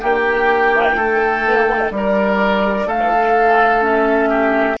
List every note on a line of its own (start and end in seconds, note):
0.00 0.94 A#3
0.00 3.81 D4
0.00 0.96 G4
0.00 1.91 G5
0.94 1.89 A3
0.94 1.92 A4
1.90 2.86 G3
1.90 2.88 D5
1.96 2.87 A#4
2.86 4.76 A3
2.86 4.29 A4
2.86 3.83 F5
3.81 4.76 C#4
3.81 4.77 E5
4.29 4.77 G4